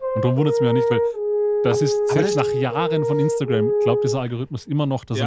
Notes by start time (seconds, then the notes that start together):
0.00 C5
0.36 A#4
1.13 G#4
2.68 A#4
3.44 G#4